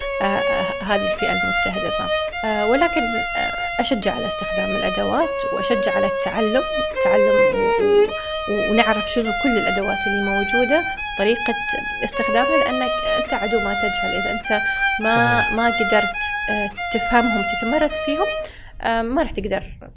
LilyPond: \new Staff \with { instrumentName = "violin" } { \time 4/4 \tempo 4 = 104 cis''4. dis''8 f''4 dis''4 | f''2. dis''4~ | dis''4 cis''2 dis''4 | c''4 ais'8 gis'8 dis''2 |
f''4 g''2 gis''4~ | gis''4 cis''4 dis''4 f''4~ | f''4 g''4 gis''4 f''4 | gis''4 f''2 dis''4 | }